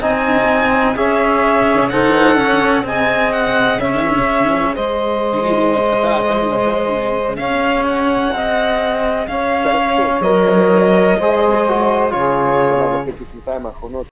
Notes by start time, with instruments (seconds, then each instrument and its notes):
0.00 cello C4, trombone D#4, saxophone D#5, violin G#5
0.95 cello C#4, trombone G#4, saxophone C#5, violin E5
1.88 cello D#4, trombone A4, saxophone C5, violin F#5
2.36 cello C#4, saxophone C#5
2.83 cello C4, trombone G#4, saxophone D#5, violin G#5
3.32 violin F#5
3.79 cello C#4, saxophone C#5, violin E5
4.75 cello G#3, saxophone C5, violin D#5
7.36 cello C#4, saxophone C#5, violin F5
7.87 violin F#5
8.32 cello C4, saxophone D#5
9.26 cello C#4, saxophone C#5, violin F5
10.20 cello F#3, trombone A#4, violin D#5
11.18 cello G#3, trombone G#4, saxophone C5
11.68 trombone F#4
12.10 cello C#3, trombone F4, saxophone G#4, violin C#5